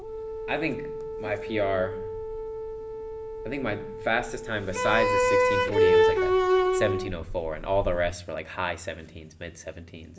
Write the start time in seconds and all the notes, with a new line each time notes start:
0.00 A4
4.75 B4
5.73 A4
6.16 F#4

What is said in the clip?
I think my PR. I think my fastest time besides the sixteen forty eight was like a seventeen oh four, and all the rest were like high seventeens, mid seventeens.